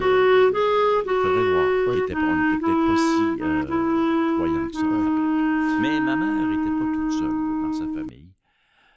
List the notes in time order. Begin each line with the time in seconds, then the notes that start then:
0.00 F#4
0.52 G#4
1.05 F#4
2.11 D#4
2.59 E4
3.37 D#4
3.68 E4
4.71 D#4